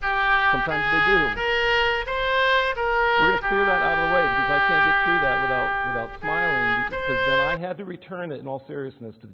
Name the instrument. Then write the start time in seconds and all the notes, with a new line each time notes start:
oboe
0.02 G4
0.69 G#4
1.36 A#4
2.06 C5
2.76 A#4
3.41 G4
6.21 G#4
6.91 C5